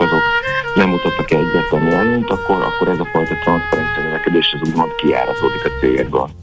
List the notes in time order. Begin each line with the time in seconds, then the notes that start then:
0.00 A#4
0.42 C5
0.63 A#4
0.84 C5
1.29 A#4
1.74 A4
2.21 A#4
3.03 G#4
4.79 A#4